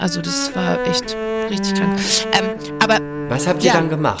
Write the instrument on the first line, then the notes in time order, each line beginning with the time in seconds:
cello
0.01 D4
0.25 C#4
0.51 B3
1.04 A3
1.51 G3
2.07 A3
2.55 D3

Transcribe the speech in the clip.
Also das war echt richtig krank. Ähm, aber Was habt ihr ja, dann gemacht?